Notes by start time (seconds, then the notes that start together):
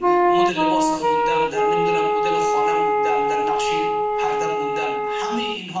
0.00 F4
0.53 D#4
0.99 A#4
1.51 G#4